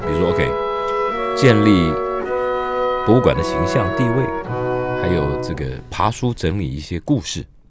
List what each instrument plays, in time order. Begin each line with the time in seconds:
0.00 double bass G#3, horn G#4, saxophone B4, oboe E5
1.09 double bass A#3, horn F#4, saxophone C#5
2.24 double bass B3, saxophone B4, oboe D#5
3.33 double bass F#3, horn E4, oboe C#5
3.90 saxophone A#4
4.45 double bass B2, horn D#4, saxophone F#4, oboe B4